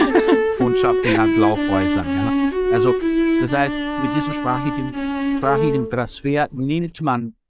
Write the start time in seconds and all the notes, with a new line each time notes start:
0.00 G4
0.10 A4
0.57 F#4
1.07 E4
1.54 D4
2.03 C#4
2.51 F#4
3.01 E4
3.47 D4
4.93 C#4
5.42 A3